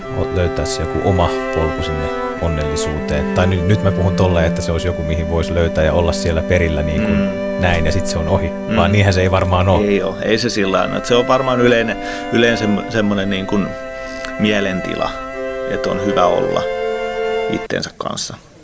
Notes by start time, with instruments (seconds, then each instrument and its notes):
0.00 cello C3, viola C4, violin G4 E5
1.22 cello C4
1.79 cello B3
2.39 cello A3, violin A4
2.96 cello G3
3.54 cello F3, violin D5
4.73 cello G3, viola B3, violin G4
10.60 cello C4, viola C4, violin E5
11.78 cello B3, viola D4, violin F5
12.98 viola C4, cello C4, violin E5
15.33 viola G4, violin C5
15.91 cello B3
16.49 cello A3, viola A4, violin F5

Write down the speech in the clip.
löytää se joku oma polku sinne onnellisuuteen. Tai nyt, nyt mä puhun tolleen, että se olisi joku, mihin voisi löytää ja olla siellä perillä niin kuin mm. näin ja sitten se on ohi. Mm. Vaan niinhän se ei varmaan ole. Ei ole, ei se sillä tavalla. Se on varmaan yleinen, yleinen semmoinen niin kuin mielentila, että on hyvä olla itsensä kanssa.